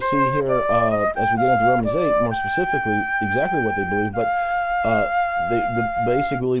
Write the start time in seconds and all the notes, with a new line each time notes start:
0.00 C5
0.48 D5
0.90 D#5
1.15 G5
1.36 F5
1.84 D5
2.30 G5
4.12 F5